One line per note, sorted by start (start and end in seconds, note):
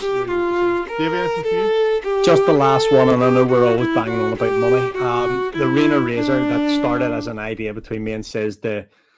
0.00 0.27 G4
0.27 0.86 F4
0.88 1.43 A#4
1.43 2.02 A4
2.03 2.59 G4
2.59 3.17 A4
3.20 3.48 G4
3.48 3.78 F#4
3.79 4.06 E4
4.06 4.35 F#4
4.38 4.94 G4
4.94 5.53 F#4
5.53 6.12 E4
6.14 7.31 D4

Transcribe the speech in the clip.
Really good to see. Dave, anything from you? Just the last one, and I know we're always banging on about money. Um, the Rayner Razor that started as an idea between me and says the